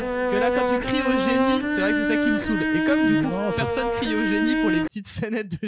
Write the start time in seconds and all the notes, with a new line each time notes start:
0.00 B3
0.83 C4
1.60 D4
2.44 D#4
3.24 A#3
4.04 D#4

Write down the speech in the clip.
Que là, quand tu cries au génie, c'est vrai que c'est ça qui me saoule. Et comme du coup, Non, faut- personne crie au génie pour les petites scénettes de